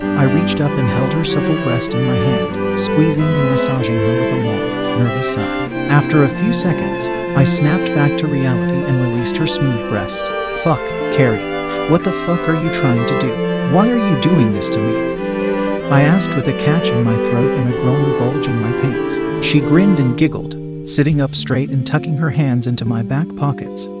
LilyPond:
<<
  \new Staff \with { instrumentName = "violin" } { \time 4/4 \tempo 4 = 95 g'4 b'4 cis''4 d''4 | b'4 e''4 c''4 d''4 | e''8 f''8 g''4 a''2 | g''4 a''2. |
g''4 f''2 e''4 | f''8 e''8 d''2 c''4 | b'4 c''8 e''8 d''4 b'4 | a'4 g'2 f'4 | }
  \new Staff \with { instrumentName = "violin" } { \time 4/4 d'4 g'2 a'4 | g'8 a'8 b'4 a'4. g'8~ | g'4 c''2.~ | c''2. d''4~ |
d''4 c''4 d''4 c''4~ | c''2 b'4 g'4~ | g'2 a'4 g'4 | fis'4 g'8 f'8 e'4 d'4 | }
  \new Staff \with { instrumentName = "viola" } { \time 4/4 b4 d'4 e'4 d'4~ | d'4 b4 e'4 d'4 | c'8 d'8 e'4 f'2 | e'4 f'2. |
g'4 a'4 g'2 | f'8 g'8 a'4 g'8 f'8 e'4 | d'4 c'8 b8 a4 b8 c'8 | d'2 a2 | }
  \new Staff \with { instrumentName = "cello" } { \time 4/4 g,4 g4 fis8 e8 fis4 | g4 gis4 a4 b4 | c'4 c4 f8 g8 a8 f8 | c'4 f4 f'8 e'8 d'8 c'8 |
ais4 a4 b4 c'8 b8 | a8 g8 f4 g4 c4 | g4 e4 fis4 g4 | c4 b,4 cis4 d4 | }
>>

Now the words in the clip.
I reached up and held her supple breast in my hand, squeezing and massaging her with a long, nervous sigh. After a few seconds, I snapped back to reality and released her smooth breast. Fuck, Carrie. What the fuck are you trying to do? Why are you doing this to me? I asked with a catch in my throat and a growing bulge in my pants. She grinned and giggled, sitting up straight and tucking her hands into my back pockets.